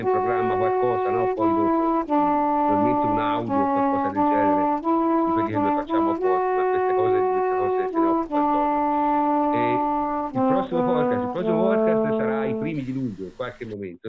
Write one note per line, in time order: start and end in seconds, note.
0.00 1.35 F#4
1.35 2.04 E4
2.04 3.42 D4
3.44 4.12 C#4
4.12 4.80 D4
4.80 5.49 E4
5.50 5.84 D4
5.85 6.18 E4
6.18 7.90 F#4
7.90 8.25 E4
8.27 10.31 D4
10.31 10.66 C4
10.68 11.35 B3
11.35 12.73 A3